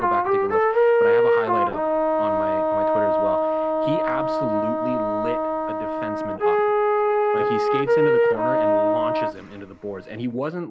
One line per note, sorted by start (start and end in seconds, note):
0.00 0.25 F4
0.25 0.49 G4
0.50 0.74 A4
0.74 1.46 A#4
1.46 1.71 F4
1.72 6.39 D#4
6.40 7.86 G#4
7.86 8.35 A#4
8.36 9.34 D#4